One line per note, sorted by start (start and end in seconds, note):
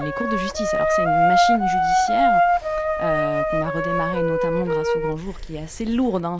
0.00 0.52 C#5
0.54 1.05 D#5
1.05 1.57 F5
1.57 2.07 F#5
2.07 2.59 F5
2.61 3.64 D#5
3.64 4.13 C#5
4.13 4.65 B4
4.66 5.17 A#4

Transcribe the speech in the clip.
les cours de justice. Alors c'est une machine judiciaire euh, qu'on a redémarré notamment grâce au grand jour, qui est assez lourde, hein.